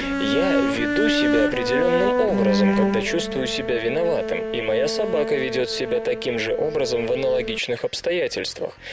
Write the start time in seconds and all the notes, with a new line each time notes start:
0.00 C#4
0.77 D4
1.51 B3
2.30 G3
3.05 A3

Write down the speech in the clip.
«Я веду себя определенным образом, когда чувствую себя виноватым, и моя собака ведет себя таким же образом в аналогичных обстоятельствах.